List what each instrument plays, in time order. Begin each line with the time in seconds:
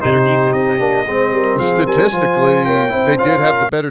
0.00 tuba C3, trombone D#4, horn G4, trumpet C5
0.52 tuba C4, trumpet D#5
0.78 tuba A#3, trombone D4
1.05 tuba G#3, trombone C4, horn C5
1.31 tuba G3, horn A#4
1.58 tuba F3, horn G#4, trumpet F5
1.84 tuba G3, horn A#4, trumpet G#5
2.11 tuba F3, trombone F4, horn C5
2.64 tuba A#3, horn C#5, trumpet G5
2.88 tuba C4, trombone E4, horn C5
3.17 tuba C#4, trombone F4, trumpet F5
3.44 horn A#4